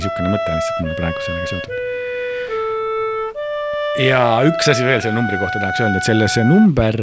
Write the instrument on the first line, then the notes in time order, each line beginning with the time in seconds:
clarinet
0.00 E5
0.83 C#5
1.68 B4
2.48 A4
3.34 D5
4.17 E5
5.00 F#5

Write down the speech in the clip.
sihukene mõte lihtsalt mulle praegu sellega seotud. ja üks asi veel selle numbri kohta tahaks öelda, et selle, see number